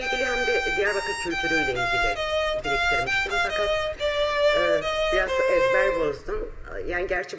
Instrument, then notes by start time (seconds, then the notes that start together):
violin
0.00 G5
0.85 A#5
1.30 G5
1.75 F5
2.15 D#5
2.64 F5
3.06 G5
3.30 F5
3.49 D#5
3.99 D5
4.81 D#5
5.27 C5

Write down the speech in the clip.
ilgili hem de Diyarbakır kültürüyle ilgili biriktirmiştim. Fakat e, biraz ezber bozdum. Yani gerçi